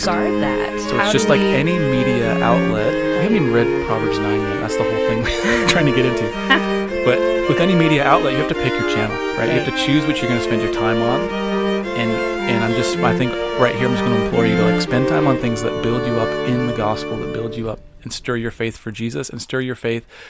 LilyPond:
<<
  \new Staff \with { instrumentName = "violin" } { \time 4/4 \tempo 4 = 109 c''4. cis''8 dis''4 c''4 | cis''4 c''4 ais'2~ | ais'8 c''4 d''2 dis''8~ | dis''8 c''4 d''4 dis''4 f''8~ |
f''8 g''2 f''8 dis''8 d''8~ | d''8 dis''4 f''2~ f''8 | d''4 dis''4 f''4 c''4 | d''1 | }
  \new Staff \with { instrumentName = "violin" } { \time 4/4 gis'2 ais'4 gis'4~ | gis'8 g'8 gis'2 g'4~ | g'8 a'4 ais'2~ ais'8~ | ais'8 c''4. ais'8 gis'8 g'8 f'8~ |
f'8 ais'4 c''2 ais'8~ | ais'4. c''4 ais'8 c''8 a'8 | ais'2 a'4 g'4 | fis'1 | }
  \new Staff \with { instrumentName = "viola" } { \time 4/4 dis'1 | cis'4 dis'4 f'4 dis'4~ | dis'4. f'2 g'8~ | g'8 f'2 dis'4 ais'8 |
gis'8 g'8 f'8 dis'4 f'4.~ | f'8 g'4 f'2~ f'8~ | f'4 g'4 c'8 d'8 dis'4 | a1 | }
  \new Staff \with { instrumentName = "cello" } { \time 4/4 gis,4 gis4 g4 gis8 g8 | f4 dis4 cis4 dis8 dis'8 | d'8 c'4 ais4 a4 g8~ | g8 a4 ais4 c'4 d'8~ |
d'8 dis'8 d'8 c'8 ais8 a4 ais8 | gis8 g4 a4 g8 a8 f8 | ais8 a8 g4 f4 dis4 | d1 | }
>>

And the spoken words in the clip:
to guard that. So How it's just do like we- any media outlet. We haven't even read Proverbs 9 yet. That's the whole thing we're trying to get into. but with any media outlet, you have to pick your channel, right? You have to choose what you're going to spend your time on. And and I'm just I think right here I'm just going to implore you to like spend time on things that build you up in the gospel, that build you up and stir your faith for Jesus and stir your faith